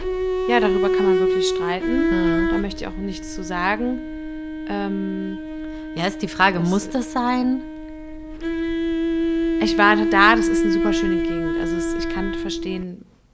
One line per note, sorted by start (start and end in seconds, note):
0.00 1.76 F#4
1.80 2.66 E4
2.66 8.39 D#4
8.41 12.82 E4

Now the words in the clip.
ja, darüber kann man wirklich streiten. Hm. Da möchte ich auch nichts zu sagen. Ähm, ja, ist die Frage, Das- muss das sein? ich war da, das ist eine super schöne Gegend. Also es, ich kann verstehen,